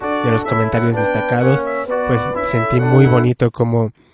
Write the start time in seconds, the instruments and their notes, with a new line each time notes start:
0.00 tuba D4, trombone F#4, horn A4, trumpet D5
0.44 tuba C#4, trombone E4, trumpet E5
0.71 trumpet F#5
0.92 tuba B3, trombone D4, horn B4, trumpet G5
1.38 tuba A#3, trombone C#4, horn C#5, trumpet F#5
1.65 trumpet E5
1.85 tuba B3, trombone F#4, horn B4, trumpet D5
2.34 tuba C#4, trombone E4, trumpet E5
2.59 horn A4
2.78 tuba D4, trombone D4, trumpet F#5
3.03 trombone E4